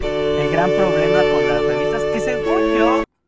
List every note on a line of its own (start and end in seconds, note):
0.00 2.45 D3
0.00 2.45 F#4
0.00 3.04 A4
0.00 2.44 D5
2.44 3.04 A3
2.44 3.04 E4
2.44 3.04 C#5